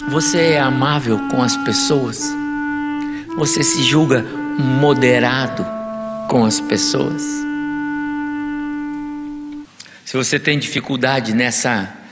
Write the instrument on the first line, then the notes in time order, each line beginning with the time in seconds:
clarinet
0.00 D4
1.06 C#4
2.17 D4
3.24 E4
4.29 D4
5.36 A3
6.43 D4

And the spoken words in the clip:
você é amável com as pessoas? Você se julga moderado com as pessoas? Se você tem dificuldade nessa,